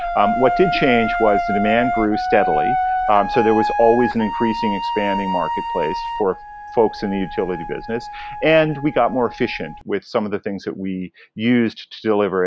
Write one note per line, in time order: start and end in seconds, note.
0.00 2.07 F5
2.08 3.09 F#5
3.09 4.13 G#5
4.17 6.23 A#5
6.23 9.81 G#5